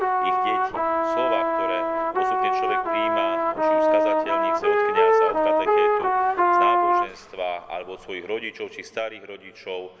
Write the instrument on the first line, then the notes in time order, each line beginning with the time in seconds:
trombone
0.00 F#4
0.75 E4
2.15 F#4
2.85 E4
3.56 D#4
4.26 E4
4.62 G#4
4.95 A4
5.33 D#4
5.66 G#4
6.03 F#4
6.37 F4